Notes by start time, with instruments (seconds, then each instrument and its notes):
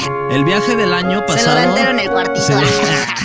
0.00 tuba C#3, trombone F4, horn G#4, trumpet C#5
1.01 tuba C#4, trombone G#4, horn C#5, trumpet F5
1.52 tuba B3
2.04 tuba A#3, trombone C#4, trumpet F#5
2.54 tuba G#3